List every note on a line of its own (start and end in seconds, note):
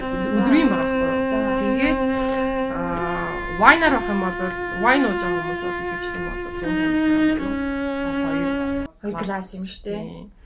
0.00 2.96 C4
2.97 6.63 F4
6.63 7.37 D#4
7.38 8.86 C#4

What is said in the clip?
Өдрийн байгаа байхгүй юу? Тэгээд Аа вайнаар авах юм бол вайн ууж байгаа хүмүүс бол их хвчлэн бол 150 мг буюу 2 2 глас юм шүү дээ.